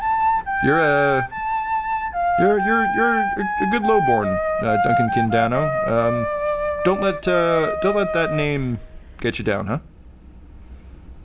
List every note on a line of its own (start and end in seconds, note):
0.00 0.42 A5
0.45 1.30 G5
1.30 2.12 A5
2.12 2.54 F5
2.56 3.38 G5
3.38 3.80 G#5
3.81 4.22 G5
4.22 4.64 D#5
4.65 5.07 F5
5.07 5.28 G5
5.29 5.50 F5
5.50 5.93 D#5
5.94 7.21 D5
7.23 8.49 D#5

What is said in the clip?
You're a you're you're you're a good lowborn, uh, Duncan Kindano. Um, don't let uh, don't let that name get you down, huh?